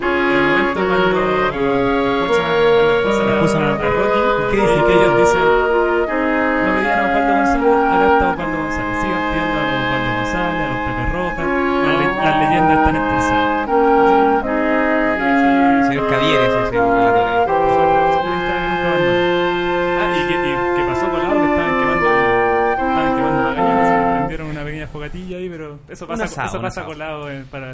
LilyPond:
<<
  \new Staff \with { instrumentName = "flute" } { \time 4/4 \tempo 4 = 79 cis''4. dis''8 f''2 | dis''2 d''4 dis''4~ | dis''4 f''4 g''4 gis''4~ | gis''1 |
g''4 gis''4 g''4 dis''4 | f''4 dis''4 f''4 g''4 | gis''4 a''2.~ | a''4 g''2 f''4 | }
  \new Staff \with { instrumentName = "oboe" } { \time 4/4 gis'4 ais'8 c''8 cis''2~ | cis''4 b'4 ais'2 | gis'2 ais'4 c''4~ | c''2. cis''4~ |
cis''8 ais'8 c''4 ais'4 gis'4~ | gis'4 c''4 f'4 c''4~ | c''1 | d''2 c''8 ais'8 a'4 | }
  \new Staff \with { instrumentName = "clarinet" } { \time 4/4 f'4 fis'4 gis'4 ais'4~ | ais'4 gis'4~ gis'16 f'8. fis'8 f'8 | dis'4 cis'2 dis'4~ | dis'2. f'4 |
dis'2 cis'4 dis'4 | cis'4 gis'4 cis'8 ais'8 g'4 | f'1~ | f'2 e'4 c'4 | }
  \new Staff \with { instrumentName = "bassoon" } { \time 4/4 cis'4 fis4 cis'4 ais4 | g4 gis4 ais2 | c'4 cis'4 ais4 gis4~ | gis2. cis'4 |
dis'4 gis4 ais4 c'4 | cis'4 c'4 ais4 e4 | f2. f'8 e'8 | d'8 c'8 ais4 c'4 f4 | }
>>